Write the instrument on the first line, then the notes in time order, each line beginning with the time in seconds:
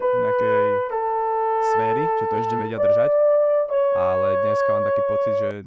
horn
0.00 B4
0.90 A4
2.77 D5
3.69 C#5